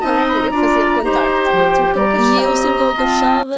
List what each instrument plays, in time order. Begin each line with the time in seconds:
0.00 bassoon C4, clarinet D#4, oboe D#5, flute A5
0.28 flute B5
0.40 flute A#5
0.51 bassoon D4, clarinet F4, oboe D5
1.02 bassoon D#4, clarinet G4, oboe C5
1.44 flute G5
1.53 bassoon F3
1.95 bassoon G3, oboe D5, flute A#5
2.42 bassoon C4, oboe D#5
2.96 clarinet C4, bassoon F4, flute A5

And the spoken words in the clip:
não é? E a fazer contacto. E tu com a boca E fechada. eu sempre com a boca fechada.